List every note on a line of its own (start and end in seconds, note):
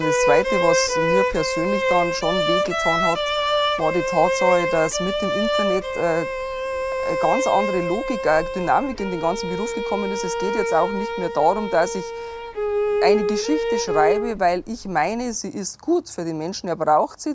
0.00 0.43 B4
0.43 0.88 C5
0.88 1.32 B4
1.34 2.21 C5
2.21 2.66 D5
2.70 3.15 E5
3.15 3.79 D5
3.79 4.91 C5
4.91 5.81 D5
5.81 8.95 C5
8.97 12.54 A#4
12.54 13.43 G#4
13.43 13.87 A#4
13.87 14.32 G#4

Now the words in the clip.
Und das Zweite, was mir persönlich dann schon wehgetan hat, war die Tatsache, dass mit dem Internet äh, eine ganz andere Logik, eine Dynamik in den ganzen Beruf gekommen ist. Es geht jetzt auch nicht mehr darum, dass ich eine Geschichte schreibe, weil ich meine, sie ist gut für den Menschen, er braucht sie,